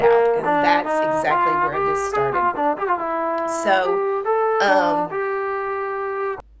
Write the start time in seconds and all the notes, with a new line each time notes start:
0.00 A#3
0.44 D4
0.84 D#4
1.29 F4
1.73 G4
2.12 G#4
2.33 F4
2.56 D4
2.77 G4
2.88 F4
2.98 E4
3.83 G4
4.25 A4
4.67 D4
5.10 G4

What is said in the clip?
out. And that's exactly where this started. So, um,